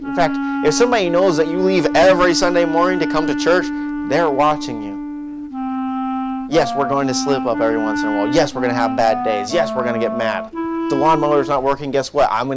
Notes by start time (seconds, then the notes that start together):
0.00 C#4
1.01 D4
5.50 C4
6.50 A#3
6.99 C4
7.50 D4
8.50 C4
8.99 B3
9.48 A3
10.53 E4